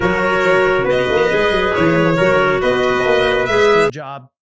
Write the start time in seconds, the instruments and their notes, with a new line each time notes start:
0.00 tuba F#3, clarinet F#4, trumpet A#4, violin C#5
0.84 tuba B3, trumpet B4, violin D#5
1.09 tuba A#3
1.29 tuba G#3, clarinet G#4
1.51 tuba F#3
1.74 tuba E3, violin C#5
2.17 tuba F#3, clarinet F#4, trumpet A#4
2.61 tuba B3, trumpet B4, violin D#5
3.05 tuba A#3
3.45 tuba G#3, clarinet G#4, violin E5